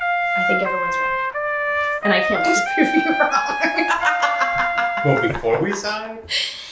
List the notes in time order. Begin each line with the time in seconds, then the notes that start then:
0.00 F5
0.65 C5
1.33 D5
2.01 D#5
2.34 F5
2.66 G5
3.30 G#5
4.00 F5